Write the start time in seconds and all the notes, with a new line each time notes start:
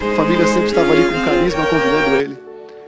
0.00 G#3 D#4 G#4 C5
0.72 C#4 F4 F5
1.13 C4
1.28 F4
1.45 A#4 C#5
1.51 A#3 G5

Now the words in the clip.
A família sempre estava ali com carisma convidando ele.